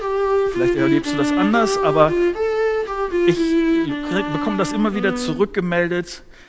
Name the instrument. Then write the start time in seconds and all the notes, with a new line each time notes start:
viola
0.00 G4
0.54 F4
0.76 E4
1.04 D4
1.51 G4
2.08 F4
2.34 A4
2.86 G4
3.11 F4
3.36 E4
3.88 D4
4.92 B3